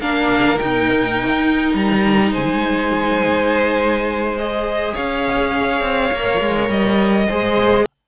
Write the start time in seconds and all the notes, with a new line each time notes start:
0.00 A#3 D4 A#4 F5
0.57 D#4 G5
1.74 G3 A#5
2.31 G#3 C5 G#5
4.38 G#4 D#5
4.93 C#4 C#5 F5
5.81 C4
6.12 A#3 A#4
6.40 G#3
6.68 G3 D#5
7.27 G#3 G#4 C5